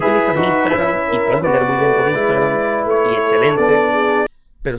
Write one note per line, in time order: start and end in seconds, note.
0.00 0.37 E4
0.00 0.35 G#4
0.00 1.07 B4
0.00 1.43 E5
0.35 0.73 D#4
0.35 0.71 F#4
0.72 1.45 C#4
0.72 1.44 E4
1.07 1.40 A#4
1.40 1.78 B3
1.40 2.14 F#4
1.40 3.18 B4
1.40 2.85 D5
1.78 2.13 A3
2.13 2.85 G#3
2.13 3.56 E4
2.85 3.56 A3
2.85 3.56 C#5
3.21 3.92 A4
3.56 4.26 B3
3.56 4.26 D4
3.56 4.26 D5
3.92 4.26 G#4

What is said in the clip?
utilizas Instagram y puedes vender muy bien por Instagram y excelente, pero